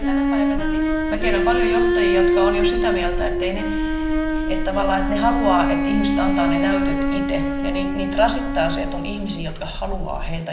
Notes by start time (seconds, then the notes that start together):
0.00 C#4
0.58 D#4
1.20 F4
3.55 D#4
4.70 C#4